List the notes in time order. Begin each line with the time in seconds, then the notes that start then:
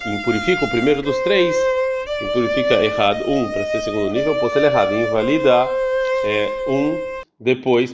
0.00 F5
1.03 C5
2.06 D5
3.11 D#5
4.14 D5
5.17 C5